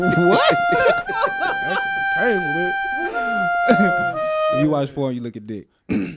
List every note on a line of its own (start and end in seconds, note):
0.00 1.03 F5
1.04 3.11 G5
3.12 4.12 F5
4.12 4.64 D#5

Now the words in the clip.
What? That shit look painful, bitch. Oh, if you watch porn, you look at dick.